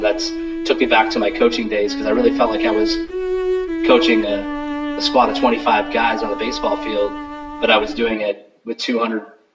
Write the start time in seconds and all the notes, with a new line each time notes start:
0.00 E4
1.85 C#4
2.45 E4
3.09 F#4
3.67 E4
4.26 D4
5.21 C#4
5.49 D4